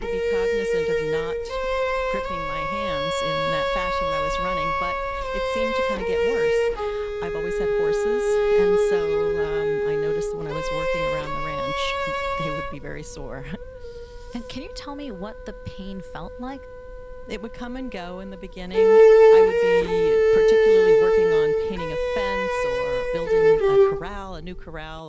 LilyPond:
\new Staff \with { instrumentName = "viola" } { \time 4/4 \tempo 4 = 80 ais'2 c''4 cis''4~ | cis''2. c''4 | ais'4 gis'2.~ | gis'2 c''4 cis''4~ |
cis''4 b'2.~ | b'1~ | b'4 a'4 ais'8 a'4.~ | a'4 b'2 a'8 g'8 | }